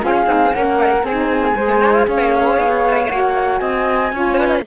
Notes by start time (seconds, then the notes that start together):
0.00 C#4 F4 G#4 F5
0.26 C4 D#4
0.51 A#3 C#4 A#4 F#5
1.03 C4 G#4 G#5
1.09 D#4
1.55 G#3 G#4 C5
2.07 C#4 C#5 F5
2.56 B3
3.08 A#3 F#4 F#5
3.57 C4 D#5 G#5
4.12 C#4 F4 C#5
4.37 B4